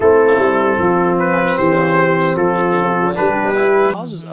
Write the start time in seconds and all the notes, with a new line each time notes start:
0.00 A3 C4 E4 A4
0.38 G3
0.78 F3 F4
1.19 B4
1.57 E3 G4 C5
2.36 F3 F4 A4
3.14 G3 D4 G4 B4
3.55 E4